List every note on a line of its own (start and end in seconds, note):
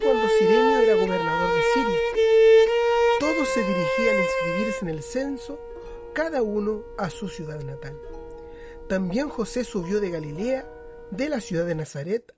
0.00 1.06 A4
1.06 2.13 A#4
2.14 2.67 A4
2.67 3.20 A#4
3.21 4.82 C5
4.82 11.78 A#4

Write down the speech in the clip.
cuando Sirenio era gobernador de Siria. Todos se dirigían a inscribirse en el censo, cada uno a su ciudad natal. También José subió de Galilea, de la ciudad de Nazaret,